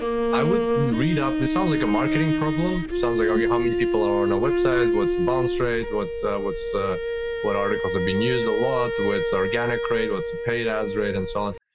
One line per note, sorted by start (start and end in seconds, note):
0.00 0.92 A#3
0.92 2.86 D#4
2.89 5.80 F4
5.81 11.58 A#4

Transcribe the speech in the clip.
I would read up. It sounds like a marketing problem. Sounds like okay, how many people are on a website? What's the bounce rate? What uh, what's uh, what articles have been used a lot, what's organic rate, what's the paid ads rate, and so on.